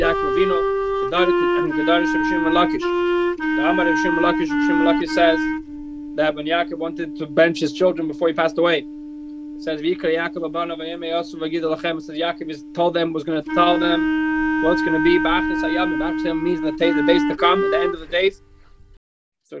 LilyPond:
\new Staff \with { instrumentName = "clarinet" } { \time 4/4 \tempo 4 = 107 g'2 f'4 dis'4~ | dis'4 f'4 dis'2 | d'4 dis'4 d'2~ | d'1~ |
d'1~ | d'1 | dis'1~ | dis'2 d'4 g'4 | }